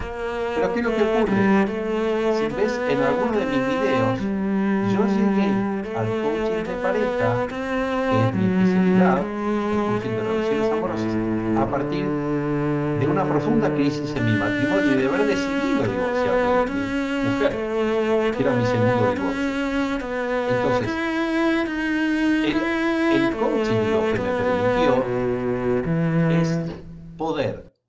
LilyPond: \new Staff \with { instrumentName = "cello" } { \time 4/4 \tempo 4 = 72 ais4 a8 g8 a4 b4 | c'4 g2 a4 | b4 c'4 fis4 gis4 | a4 a,4 d2~ |
d4 d'4 cis'4 b4 | cis'4 a4 b4 cis'4 | b4 e'4 dis'4 e'4 | a4 b4 b,4 e4 | }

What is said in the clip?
Pero ¿qué es lo que ocurre? Si ves en alguno de mis videos, yo llegué al coaching de pareja, que es mi especialidad, al coaching de relaciones amorosas, a partir de una profunda crisis en mi matrimonio y de haber decidido divorciarme de mi mujer, que era mi segundo divorcio. Entonces, el, el coaching lo que me permitió es poder